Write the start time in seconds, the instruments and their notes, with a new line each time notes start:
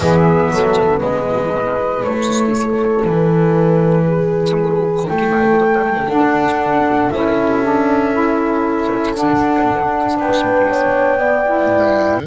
0.00 double bass E3, saxophone B3, horn G#4, flute E5
0.50 double bass F#3, horn A4
1.00 double bass G#3, horn B4, flute D#5
1.53 saxophone E4
2.03 double bass A3, flute C#5
2.55 horn A4
3.04 double bass E3, flute B4
4.06 horn G#4
5.08 double bass A3, horn A4, flute G5
6.08 double bass D4, saxophone D4, flute F#5
7.10 double bass C#4, saxophone E4, flute E5
7.63 saxophone D4
8.13 saxophone E4
9.14 saxophone D4, double bass D4, flute F#5
10.17 double bass B3, horn B4, flute G5
10.68 horn C#5
11.17 saxophone B3, horn D5
11.45 saxophone E4